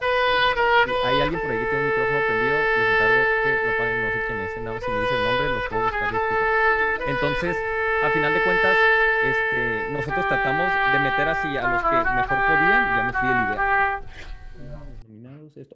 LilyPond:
\new Staff \with { instrumentName = "oboe" } { \time 4/4 \tempo 4 = 137 b'4~ b'16 ais'8. b'4 a'4~ | a'1~ | a'2. b'4~ | b'4 a'8 gis'8 a'2 |
b'4 a'2.~ | a'2. g'4~ | g'2~ g'8 f'8 e'8 fis'8 | g'2 fis'4 g'4 | }